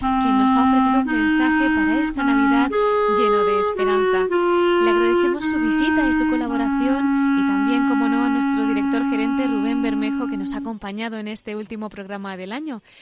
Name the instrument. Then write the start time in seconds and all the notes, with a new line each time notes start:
clarinet
0.01 C4
1.05 D#4
2.15 C#4
2.69 G#4
3.75 F#4
4.29 F4
5.37 D#4
6.45 C#4